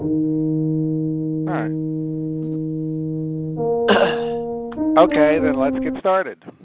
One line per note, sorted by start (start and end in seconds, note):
0.00 3.56 D#3
3.56 4.76 A#3
4.76 5.06 D#4
5.07 5.37 D4
5.37 5.97 C4